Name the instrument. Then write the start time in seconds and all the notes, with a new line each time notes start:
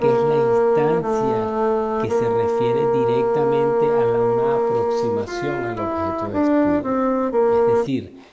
bassoon
0.00 A#3
1.01 A3
2.08 A#3
5.26 F4
5.76 E4
6.33 D4
6.82 C4
7.32 A#3